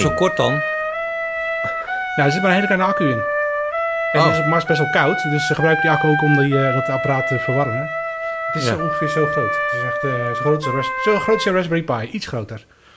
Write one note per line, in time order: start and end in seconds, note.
0.00 0.91 D#5
0.91 1.83 E5
1.86 2.79 F#5
2.79 3.71 D5
3.71 4.64 E5
4.65 5.58 F#5
5.58 6.50 G5
6.50 8.77 E5
8.77 10.62 D5
10.62 11.54 C5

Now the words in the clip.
zo kort dan? Nou, er zit maar een hele kleine accu in. En Oh. het is op Mars best wel koud. Dus ze gebruiken die accu ook om die, eh, dat apparaat te verwarmen. Het is Ja. zo ongeveer zo groot. Het is echt eh, zo, groot als een ras- zo groot als een Raspberry Pi. Iets groter.